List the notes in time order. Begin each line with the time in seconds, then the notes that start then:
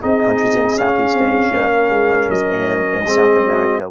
0.00 C4 D#4 G#4 D#5
0.75 C#4 F5
1.13 C4
1.53 A#3 A#4
1.90 G#3
2.28 F#3 D#5
3.05 G#3 C4 G#4
3.44 F#4